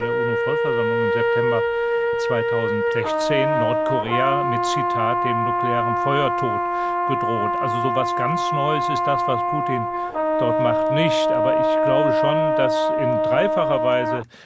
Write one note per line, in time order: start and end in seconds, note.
0.00 3.04 A#4
3.04 4.05 D#4
4.09 10.13 F4
10.13 14.20 D#4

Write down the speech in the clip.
der UNO-Vollversammlung im September 2016 Nordkorea mit Zitat dem nuklearen Feuertod gedroht. Also so was ganz Neues ist das, was Putin dort macht nicht. Aber ich glaube schon, dass in dreifacher Weise